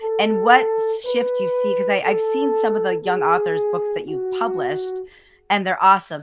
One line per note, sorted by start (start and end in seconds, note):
0.00 1.02 A4
1.04 2.03 B4
2.03 3.03 A4
3.03 4.05 G#4
4.07 5.08 F#4